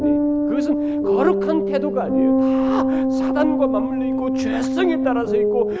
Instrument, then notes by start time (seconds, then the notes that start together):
tuba
0.00 D4
1.02 G3
2.08 C4
5.23 G#3